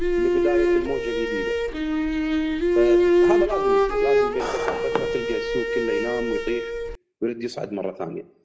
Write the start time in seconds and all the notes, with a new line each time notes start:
0.00 F4
0.85 A#4
1.73 D#4
2.60 F4
3.50 G4
3.90 G#4
4.33 A#4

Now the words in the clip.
لبداية الموجة الجديدة فهذا لازم يصير لازم بين فترة وفتره تلقى السوق كله ينام ويطيح ويرد يصعد مرة ثانية